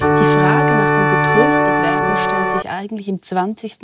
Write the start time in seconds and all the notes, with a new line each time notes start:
0.00 D3 F#4 A4 D5
1.34 D4
2.00 F#3